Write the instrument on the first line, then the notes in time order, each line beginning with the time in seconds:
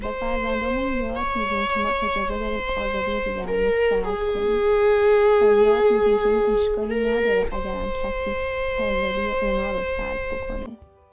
viola
0.02 C5
1.15 C#5
2.29 C5
3.47 A#4
4.03 G#4
6.90 A#4
7.51 C5